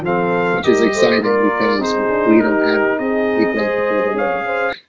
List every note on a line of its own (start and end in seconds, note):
0.00 0.59 F3
0.00 0.62 C4
0.00 0.63 A4
0.00 0.63 F5
0.62 0.94 G3
0.62 1.21 G4
0.62 0.93 A#4
0.62 1.22 D#5
0.94 1.21 A3
0.94 1.22 C5
1.21 1.78 A#3
1.21 1.79 F4
1.21 1.80 A#4
1.21 1.82 D5
1.78 2.08 C4
1.78 3.55 D#4
1.78 2.38 G#4
1.78 2.39 C5
2.09 2.38 D4
2.39 2.98 D#4
2.39 2.97 G4
2.39 2.98 A#4
2.97 3.57 C4
2.97 3.55 G#4
2.97 4.16 D#5
3.55 4.12 G#3
3.55 4.73 G#4
3.55 4.14 C5
4.12 4.71 C#4
4.12 4.44 C#5
4.12 4.73 F5
4.45 4.73 C5